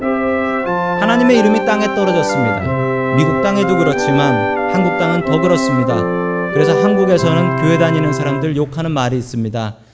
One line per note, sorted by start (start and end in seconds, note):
0.00 0.65 C4
0.00 0.64 G4
0.00 1.96 C5
0.00 0.65 E5
0.64 1.29 F3
0.64 0.97 F4
0.64 1.31 A5
0.99 1.32 E4
1.29 2.59 G3
1.29 1.65 D4
1.29 2.29 G5
1.65 1.97 C4
1.96 2.63 D4
1.96 2.61 B4
2.29 2.59 F5
2.59 3.29 C3
2.59 3.94 C4
2.59 5.86 G4
2.59 3.57 E5
3.29 3.92 C4
3.61 3.92 F5
3.92 5.23 B3
3.92 5.22 D4
3.92 4.56 G5
4.56 5.21 F5
5.21 6.52 C4
5.21 5.88 C4
5.21 5.86 E5
5.86 6.51 F3
5.86 6.51 A4
5.86 7.17 D5
6.51 7.16 G3
6.51 7.17 B3
6.51 8.47 G4
7.17 8.51 C3
7.17 8.48 E4
7.17 8.47 C5